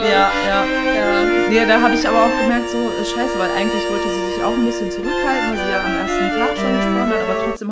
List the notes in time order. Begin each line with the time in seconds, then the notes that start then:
0.00 D4 A4 F5
0.26 B4
0.50 C4 D#4 C5 G5
1.01 D4 F4 F5
1.26 A#4
1.51 D#4 G5
2.02 C4 C5 A5
2.50 A#3 F4 D5 A#5
5.03 F4 C5 A5
5.29 D4 F5
5.52 B3 D5 G5
5.82 C#4 E4 E5
6.05 D4 F4 F5
6.30 A4 D5
6.56 G3 A#4 E5
6.82 E4
7.06 A3 A4 C#5
7.33 G4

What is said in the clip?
ja, ja. Ja. Nee, da habe ich aber auch gemerkt, so äh, scheiße, weil eigentlich wollte sie sich auch ein bisschen zurückhalten, weil sie ja am ersten Tag schon gesprochen hat, aber trotzdem